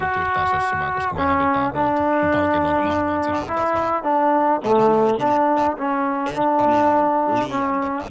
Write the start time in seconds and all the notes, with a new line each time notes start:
0.00 F#4
1.17 C#4
1.73 D4
3.47 E4
4.03 D4
4.64 A3
5.19 D4
5.77 C#4
6.34 D4
7.48 C#4